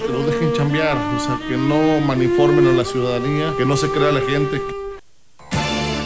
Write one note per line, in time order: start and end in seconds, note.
0.00 0.69 A#3
0.69 1.39 D4
1.39 2.11 D#4
2.15 2.83 F4
2.83 4.97 G4